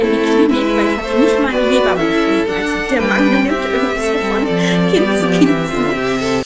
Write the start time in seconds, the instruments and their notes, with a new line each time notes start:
0.00 cello A3, viola C4, violin E4 A4
0.48 cello G#3, viola E4, violin B4 E5
0.98 cello A3, viola A4, violin C5
1.48 cello B3, viola F#4, violin B4 D5
1.95 cello C#4, viola E4, violin A4 E5
2.46 viola D4, cello D4, violin F#5
2.95 cello G3, violin B4 G5
3.45 cello C4, viola C4, violin G4 E5
3.71 cello B3
3.95 cello A3, violin A4
4.21 cello G3
4.45 cello F3, violin D5
4.95 cello G3, viola B3, violin G4
5.20 cello F3
5.43 cello E3, viola C4, violin E5
5.69 cello D3, violin F4
5.94 cello C3, violin G4
6.19 violin A4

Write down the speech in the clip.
in die Klinik, weil ich hatte nicht mal eine Hebamme gefunden. Also der Mangel nimmt irgendwie so von Kind zu Kind zu.